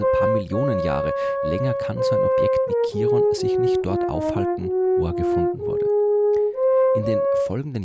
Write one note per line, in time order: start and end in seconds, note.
0.00 0.46 C5
0.50 1.96 C#5
1.96 2.67 C5
2.67 2.92 A#4
2.92 3.37 G#4
3.37 3.85 F#4
3.88 4.12 F4
4.12 4.34 D#4
4.34 4.58 F4
4.61 5.08 F#4
5.08 5.56 F4
5.58 6.53 G#4
6.53 7.01 C5
7.01 7.49 C#5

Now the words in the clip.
ein paar Millionen Jahre, länger kann so ein Objekt wie Chiron sich nicht dort aufhalten wo er gefunden wurde. In den folgenden